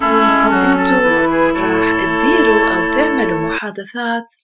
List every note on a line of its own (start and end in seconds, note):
0.00 0.26 A3
0.00 1.02 C#4
0.00 0.50 E4
0.00 1.00 A4
0.26 0.51 G#3
0.50 1.02 F#3
0.50 0.76 F#4
0.77 1.28 A4
1.01 1.55 E3
1.01 3.58 E4
1.01 1.52 B4
1.30 1.53 G#4
1.53 2.04 A2
1.53 3.58 A4
1.53 3.58 C#5
2.04 3.57 A3